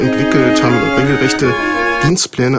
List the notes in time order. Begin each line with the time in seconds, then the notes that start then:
0.00 C4 D#4 G#4 D#5
0.68 C#4 F5
1.05 D#4 F#5
1.42 G#3 F4 C#5 G#5
1.58 D#4
1.74 A#3